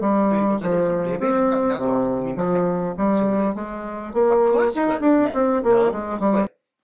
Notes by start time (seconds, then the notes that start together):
0.00 G3
0.62 F3
1.19 C4
1.77 C3
2.36 F3
2.97 G3
3.54 G#3
4.13 A#3
4.75 D#4
5.00 D4
5.33 C4
5.63 A#3
5.91 G#3
6.19 G3